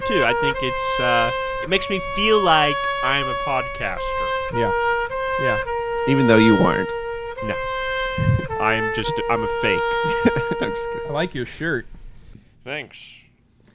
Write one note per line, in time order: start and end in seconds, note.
0.00 0.26 C5
0.26 0.54 A#4
0.54 1.67 C5
1.69 3.96 C#5
3.96 4.52 C5
4.52 5.09 A#4
5.09 5.65 C5
5.65 7.35 A#4
7.36 8.48 C5
8.48 9.03 A4
9.03 11.29 A#4